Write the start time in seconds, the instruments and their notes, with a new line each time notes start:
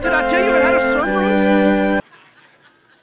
0.00 cello A3 C4, violin C5, trumpet F5
1.01 cello G3 D4, violin B4, trumpet G5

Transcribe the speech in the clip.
Did I tell you it had a sunroof?